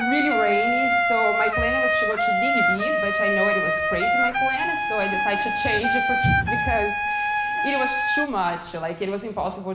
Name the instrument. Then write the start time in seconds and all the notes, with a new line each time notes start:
trumpet
0.00 F#5
0.30 F5
1.52 D#5
2.16 F5
2.79 D#5
4.00 F5
4.34 G5
4.58 G#5
5.82 G5
6.45 G#5